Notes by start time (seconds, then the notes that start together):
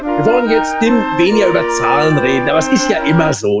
0.00 D4 F4 F5
0.06 A#4
0.44 D#4 G5
0.84 C4 C5 A5
1.25 A#3 F4 D5 A#5
2.09 B3 G5
2.51 C4 D#4 C5
2.73 D4
2.94 C#4 E4 A#4